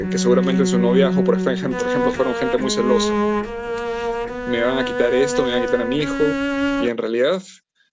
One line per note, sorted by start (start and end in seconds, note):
0.02 1.71 F#3
1.71 2.14 B3
2.15 2.58 A#3
2.59 3.44 G#3
3.44 4.28 A#3
4.28 5.99 B3
6.00 6.86 C#4